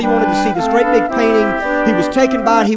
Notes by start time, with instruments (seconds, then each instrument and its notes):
0.00 bassoon G3, clarinet D4, oboe B4, flute G5
0.54 bassoon A3, clarinet C4, oboe A4, flute F5
0.81 bassoon B3, clarinet D4
1.07 bassoon C4, clarinet E4, oboe G4, flute E5
1.60 bassoon B3, clarinet D4, flute D5
2.14 bassoon C4, clarinet C4, flute E5
2.42 clarinet D4, flute F5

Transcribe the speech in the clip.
he wanted to see, this great big painting. He was taken by it. He